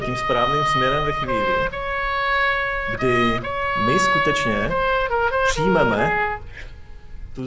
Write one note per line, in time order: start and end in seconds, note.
0.00 1.26 D#5
1.26 1.69 C5
1.71 2.98 C#5
2.98 3.40 D#5
3.43 4.69 C#5
4.69 5.09 C5
5.09 5.31 A#4
5.31 5.52 C5
5.56 5.97 A#4
5.97 6.39 G#4